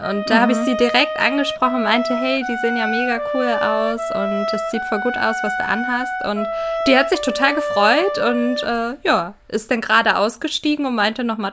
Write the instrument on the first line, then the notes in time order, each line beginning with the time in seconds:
clarinet
0.00 D#5
1.60 E5
2.39 F#5
3.16 D5
3.95 E5
4.72 F#5
6.34 E5
7.12 D5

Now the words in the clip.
Und da mhm. habe ich sie direkt angesprochen und meinte, hey, die sehen ja mega cool aus und es sieht voll gut aus, was du anhast. Und die hat sich total gefreut und äh, ja, ist dann gerade ausgestiegen und meinte nochmal